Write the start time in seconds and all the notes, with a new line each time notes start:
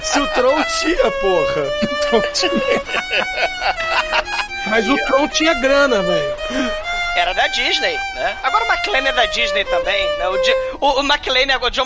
0.00 D#5
0.48 E5
0.97 C#5
1.64 D5
2.37 C#5
2.85 F#5
3.76 E5
3.97 D#5
4.25 G#5
4.48 G5
5.31 D#5
5.41 F5
5.65 D#5
5.87 D5
6.37 D#5
6.83 F5
7.27 G5
8.46 F5
8.90 D#5
9.38 D5
9.65 C5
9.84 D5
10.30 C5